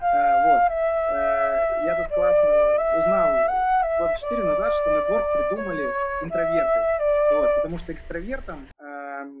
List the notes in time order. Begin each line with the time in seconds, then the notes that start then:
0.00 F5
0.68 E5
2.10 D5
2.77 E5
3.47 F#5
3.82 E5
4.21 D5
5.56 C#5
6.30 E5
6.99 D5